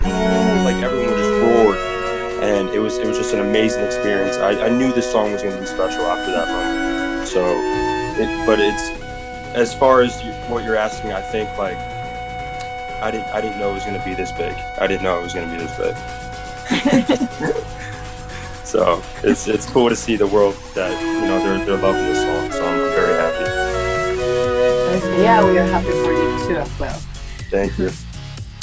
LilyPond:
<<
  \new Staff \with { instrumentName = "violin" } { \time 4/4 \tempo 4 = 72 fis''4 e''2 dis''4~ | dis''2~ dis''8. fis''4~ fis''16~ | fis''8. a''4 gis''4 fis''4~ fis''16~ | fis''1~ |
fis''1~ | fis''1~ | fis''4 gis''4 fis''4 e''4 | fis''8 e''8 dis''4 cis''4 b'4 | }
  \new Staff \with { instrumentName = "violin" } { \time 4/4 ais'4 b'4 cis''4 b'4~ | b'1~ | b'1~ | b'1~ |
b'1~ | b'1~ | b'2. cis''4~ | cis''4 b'4 ais'4 fis'4 | }
  \new Staff \with { instrumentName = "viola" } { \time 4/4 cis'4 gis'4 fis'2~ | fis'2~ fis'8. dis'4 e'16~ | e'8. fis'4 e'4 dis'4~ dis'16~ | dis'1~ |
dis'1~ | dis'1~ | dis'4 e'4 fis'4 gis'4 | fis'2 e'4 dis'4 | }
  \new Staff \with { instrumentName = "cello" } { \time 4/4 fis4 gis4 ais4 b4~ | b2.~ b8. cis'16~ | cis'8. dis'4 e'4 b4~ b16~ | b1~ |
b1~ | b1~ | b4 e'4 dis'4 cis'8 b8 | ais4 b4 fis4 b,4 | }
>>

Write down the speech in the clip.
Oh, like everyone would just roar, and it was it was just an amazing experience. I, I knew this song was going to be special after that moment. So, it but it's as far as you, what you're asking, I think like I didn't I didn't know it was going to be this big. I didn't know it was going to be this big. So it's it's cool to see the world that you know they're they're loving this song. So I'm, I'm very happy. Okay, yeah, we are happy for you too as well. Thank you.